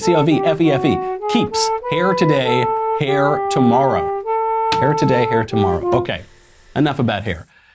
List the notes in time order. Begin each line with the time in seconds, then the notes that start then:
0.00 A4
0.26 G4
0.59 F#4
1.18 G#4
1.49 A4
1.81 B4
2.40 A4
3.03 G4
4.23 A4
5.48 G4
5.78 F4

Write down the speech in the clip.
C-O-V-F-E-F-E. Keeps hair today, hair tomorrow. Hair today, hair tomorrow. Okay. Enough about hair.